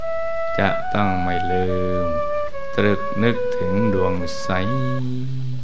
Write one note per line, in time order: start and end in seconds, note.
0.00 0.81 E5
0.81 1.64 F#5
1.66 2.50 D5
2.51 3.33 C#5
3.33 4.16 B4
4.18 4.99 C#5